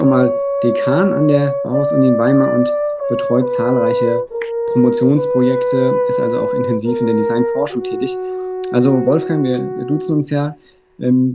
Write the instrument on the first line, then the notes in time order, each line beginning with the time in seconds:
horn
0.00 C#5
1.71 D5
2.99 C#5
3.40 B4
4.30 A#4
5.14 B4
6.84 A#4
7.70 F#4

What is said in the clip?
auch mal Dekan an der Bauhaus-Uni in Weimar und betreut zahlreiche Promotionsprojekte, ist also auch intensiv in der Designforschung tätig. Also Wolfgang, wir duzen uns ja. Ähm,